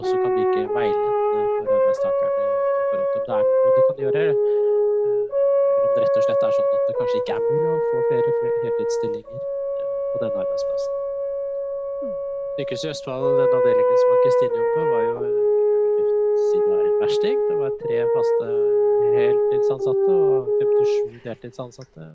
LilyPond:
\new Staff \with { instrumentName = "horn" } { \time 4/4 \tempo 4 = 91 fis'4 gis'4. c''8 cis''4~ | cis''4 c''4 gis'2 | cis''2~ cis''8 b'8 ais'4~ | ais'2 cis''2~ |
cis''1 | b'2 ais'4 gis'4~ | gis'2. ais'4 | gis'2 g'4 gis'4 | }